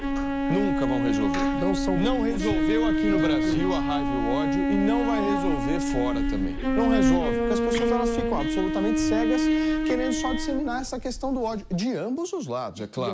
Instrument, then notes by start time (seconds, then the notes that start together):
viola
0.00 C#4
2.39 D#4
3.57 C#4
6.62 C4
7.21 A#3
8.38 D#4